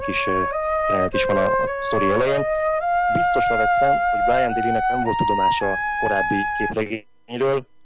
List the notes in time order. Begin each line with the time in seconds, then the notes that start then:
0.00 C#5
0.52 D#5
1.12 C5
1.67 C#5
2.24 D#5
2.80 F5
4.48 F#5
5.04 A#5
5.60 G#5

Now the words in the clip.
kis jelenet is van a, a sztori elején. Biztosra veszem, hogy Brian Daly-nek nem volt tudomása a korábbi képregényről,